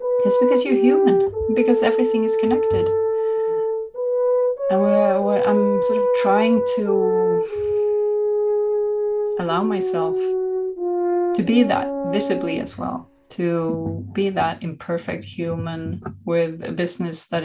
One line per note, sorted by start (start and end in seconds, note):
0.00 0.65 B4
0.65 1.30 G4
1.32 3.93 A4
3.94 4.57 B4
4.57 5.22 C#5
5.22 6.84 B4
6.84 7.48 A4
7.48 9.44 G#4
9.47 10.76 F#4
10.76 11.41 F4
11.41 12.71 C#4